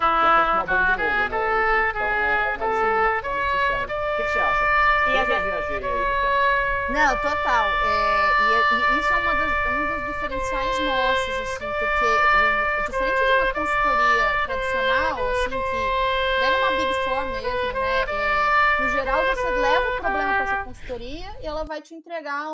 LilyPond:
\new Staff \with { instrumentName = "oboe" } { \time 4/4 \tempo 4 = 93 e'4 fis'8 gis'8 a'4 gis'4 | a'4 cis''4 d''2~ | d''4 cis''2 d''4~ | d''1 |
c''2 d''2 | c''4 d''4. c''4 b'8 | c''2. b'8 c''8 | d''4. c''8 b'4 g'4 | }